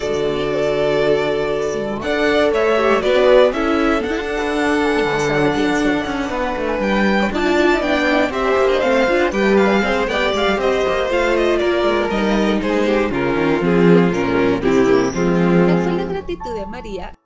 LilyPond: <<
  \new Staff \with { instrumentName = "violin" } { \time 4/4 \tempo 4 = 119 d''1 | fis''4 e''4 d''4 e''4 | fis''1~ | fis''4. g''4 a''4 g''8~ |
g''8 e''8. dis''16 f''4 g''8 f''4 | g''8 f''8 dis''4 f''8 dis''8 d''4 | dis''4 c''4 ais'4 gis'4 | ais'4 g'4 f'2 | }
  \new Staff \with { instrumentName = "violin" } { \time 4/4 a'1 | d''4 cis''4 b'4 a'4~ | a'1~ | a'8 b'2 d''4.~ |
d''8 c''2 b'4 c''8 | d''4 c''2 ais'4~ | ais'4 gis'8 g'8 f'2~ | f'4 e'4 c'2 | }
  \new Staff \with { instrumentName = "viola" } { \time 4/4 fis'1 | a'4. g'8 fis'4 e'4 | d'1~ | d'2~ d'8 f'4 d'8~ |
d'8 g'4 c'8 f'8 g'4 gis'8 | g'2 f'2 | dis'2 cis'4 c'4 | cis'4 c'8 ais8 gis2 | }
  \new Staff \with { instrumentName = "cello" } { \time 4/4 d1 | d'4 a4 b4 cis'4 | d'2 d4 d'4 | cis'8 b8 a8 g4 d'4 b8~ |
b8 c'8 ais8 a8 d'8 g4 c'8 | b8 gis16 g16 c'8 ais8 a4 ais8 gis8 | g4 gis4 cis8 dis8 f4 | ais,4 c4 f2 | }
>>